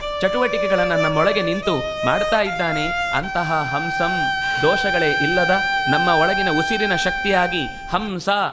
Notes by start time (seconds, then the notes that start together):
0.00 D5
1.62 D#5
2.45 F5
3.22 G5